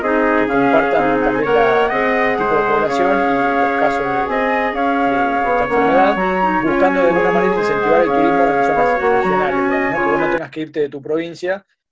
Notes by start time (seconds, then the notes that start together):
0.00 C4 D#4 G#4 D#5
0.47 C#4 F5
0.96 C4 D#4
1.19 F#5
1.32 G#5
1.41 A#3 A#4 C#5 F#5
1.89 C4 G#4 D#5
2.37 G#3 C5
2.84 C#4 C#5 F5
4.02 F#5
4.26 C4 D#5 G#5
4.72 C#4 C#5 F5
5.44 B3
5.68 A#3 C#4 F#5
5.91 G#3
6.15 F#3 F#4 A#5
6.41 D#4
6.63 C#4 F4 G#5
6.89 F#4
7.09 F3 G#4
7.32 F#3
7.55 G#3 C5
7.79 F#5
8.04 C#4 C#5 F5
8.74 B3
8.95 A#3 F#4 F#5
9.21 F#3 A#5
9.46 C#4 G#5
9.69 D#5
9.94 C#3 F4 C#5
10.18 B4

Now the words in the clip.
que compartan tal vez el tipo de población y los casos de, de, esta enfermedad, buscando de alguna manera incentivar el turismo en zonas regionales, digamos, ¿no? que vos no tengas que irte de tu provincia